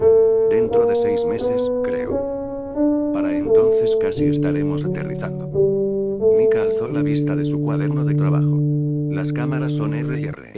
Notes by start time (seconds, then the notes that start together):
0.00 A3
0.70 A#3
1.39 B3
2.10 C#4
2.75 D4
3.45 A3
4.17 D3
4.83 F#3
5.53 G3
6.19 A3
6.88 D3